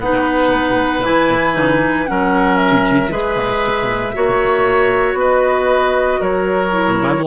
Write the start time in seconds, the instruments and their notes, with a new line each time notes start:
0.00 bassoon B3, clarinet D#4, oboe B4, flute F#5
1.03 bassoon E3, clarinet E4, flute G#5
1.53 clarinet D#4
2.06 bassoon F#3, clarinet C#4, oboe A#4, flute F#5
2.56 flute E5
3.10 bassoon G#3, clarinet G#4, oboe B4
4.14 bassoon A#3, clarinet F#4, oboe C#5
5.13 bassoon B3, oboe B4
5.20 flute D#5
6.20 bassoon F#3, oboe A#4, flute C#5
6.71 clarinet E4